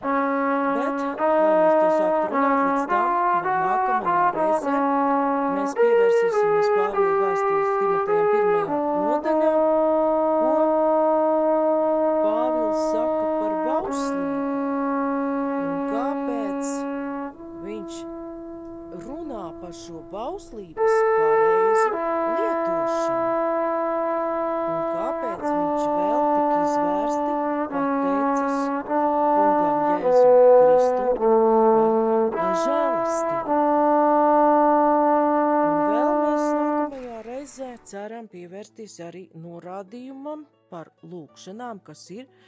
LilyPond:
\new Staff \with { instrumentName = "trombone" } { \time 4/4 \tempo 4 = 52 cis'4 dis'4 cis'8 f'8 fis'8 f'16 dis'16 | cis'4 ais'8 gis'8 g'4 gis'8 d'8 | dis'1 | cis'2. e'4~ |
e'2 a'4 e'4~ | e'2 d'2 | cis'4 d'4 b4 a4 | e'4 d'2. | }